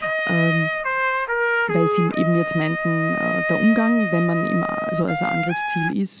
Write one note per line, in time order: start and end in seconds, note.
0.01 0.84 D#5
0.84 1.26 C5
1.28 1.69 A#4
1.69 2.11 G#4
2.11 5.07 D#5
5.07 5.49 F5
5.49 5.91 G#5